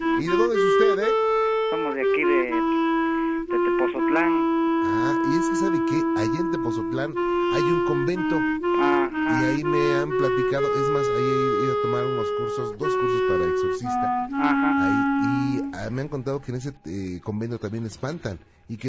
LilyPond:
\new Staff \with { instrumentName = "clarinet" } { \time 4/4 \tempo 4 = 122 e'8 f'8 g'4 a'2 | g'8 f'8 e'2 f'4 | e'1~ | e'2~ e'8 f'4.~ |
f'8 dis'4 f'4 dis'4 f'8~ | f'8 fis'4 gis'2~ gis'8~ | gis'2 fis'2 | b4 cis'2. | }